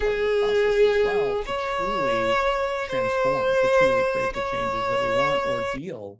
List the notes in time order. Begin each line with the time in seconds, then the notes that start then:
0.00 G#4
1.46 C#5
2.88 C5
4.33 C#5